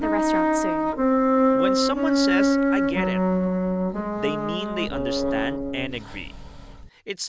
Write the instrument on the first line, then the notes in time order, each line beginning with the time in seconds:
bassoon
0.00 D#4
0.96 C4
1.94 C#4
2.94 F#3
3.93 G#3
4.89 C#3